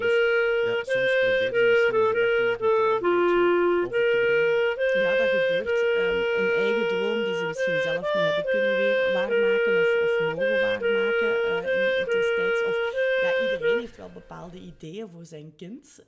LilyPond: \new Staff \with { instrumentName = "clarinet" } { \time 4/4 \tempo 4 = 139 ais'2 c''4. ais'8~ | ais'8 a'8 ais'4 a'4 f'4~ | f'4 ais'2 c''4~ | c''4 ais'2.~ |
ais'4. c''4 d''4 c''8~ | c''4. ais'2~ ais'8 | c''4 ais'2 c''4 | ais'2 c''4. ais'8 | }